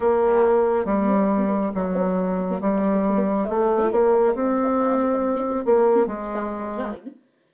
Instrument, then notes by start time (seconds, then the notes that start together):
bassoon
0.00 A#3
0.85 G3
1.74 F#3
2.60 G3
3.49 A3
3.91 A#3
4.34 C4
5.65 A#3
6.07 G#3